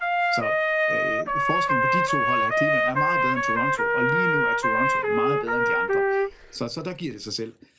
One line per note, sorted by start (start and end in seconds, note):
0.00 0.41 F5
0.41 1.25 D#5
1.26 1.68 C#5
1.68 2.07 C5
2.07 2.49 C#5
2.50 2.92 D#5
2.95 3.35 C5
3.35 3.56 C#5
3.56 3.77 C5
3.78 4.62 A#4
4.62 5.03 C5
5.03 5.45 G#4
5.47 5.88 A#4
5.88 6.31 G4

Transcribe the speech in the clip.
Så øh, forskellen på de to hold er, at Cleveland er meget bedre end Toronto, og lige nu er Toronto meget bedre end de andre. Så, så der giver det sig selv.